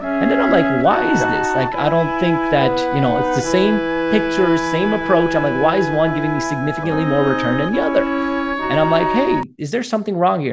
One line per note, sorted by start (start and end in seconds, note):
0.00 0.86 C#4
0.00 0.87 C#4
0.00 0.84 G#4
0.00 0.86 E5
0.84 1.71 D#4
0.84 1.69 F#4
0.84 1.70 F#4
0.84 1.73 A5
1.70 2.99 E4
1.70 2.56 E4
1.70 6.86 B4
1.70 2.58 G#5
2.58 3.41 B3
2.58 3.42 F#5
3.00 3.41 D#4
3.41 5.98 E3
3.41 6.84 E4
3.41 8.57 G#5
6.00 6.86 E4
6.87 7.71 C4
6.87 7.69 D#4
6.87 7.72 D#5
7.69 8.56 C#4
7.69 8.55 E4
7.69 9.43 C#5
8.56 9.42 D#4
8.56 9.43 F#4
8.56 9.43 A#5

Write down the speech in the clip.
And then I'm like, why is yeah. this? Like, I don't think that, you know, it's the same pictures, same approach. I'm like, why is one giving me significantly more return than the other? And I'm like, hey, is there something wrong here?